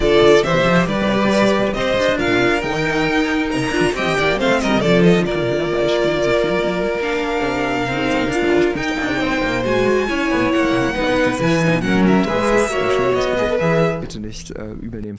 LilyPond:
<<
  \new Staff \with { instrumentName = "violin" } { \time 4/4 \tempo 4 = 137 d''4 e''4 d''2 | dis''4 f''4 g''2 | ais''4 g''4 f''8 dis''8 d''8 dis''8 | d''1 |
f''1 | g''2 gis''2 | fis''2 gis''4 fis''8 e''8~ | e''2 dis''4 e''4 | }
  \new Staff \with { instrumentName = "violin" } { \time 4/4 a'4 c''4 b'2 | c''4 ais'2.~ | ais'4 dis''8 d''8 c''8 ais'8 a'4 | ais'1~ |
ais'1~ | ais'4 c''2 cis''4~ | cis''4 b'2 ais'4 | b'4 cis''4. b'4. | }
  \new Staff \with { instrumentName = "viola" } { \time 4/4 f'4 g'2.~ | g'4 f'4 dis'2~ | dis'8 f'8 g'4 c'4 f'4~ | f'1 |
d'2 dis'4 f'4 | dis'2 fis'4 e'4~ | e'4 dis'4 e'8 dis'8 cis'4 | gis'4 fis'4. gis'16 a'16 gis'4 | }
  \new Staff \with { instrumentName = "cello" } { \time 4/4 d4 e8 f8 g2 | c'8 d'4. dis'2~ | dis'8 d'8 c'8 ais8 a8 g8 f4 | ais1~ |
ais2 c'4 d'4 | dis'8 d'8 c'8 ais8 gis4 cis'8 b8 | ais4 b4 e4 fis4 | gis4 ais4 b4 e4 | }
>>